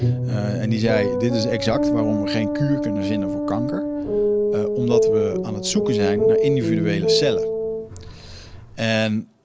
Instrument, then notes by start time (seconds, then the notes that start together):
tuba
0.00 B2
0.86 B3
1.28 C#4
1.71 D4
4.06 G#3
4.88 A3
5.32 F#3
5.74 G#3
6.18 A3
6.60 E3
7.02 A3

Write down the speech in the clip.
En die zei: Dit is exact waarom we geen kuur kunnen vinden voor kanker. Uh, omdat we aan het zoeken zijn naar individuele cellen. En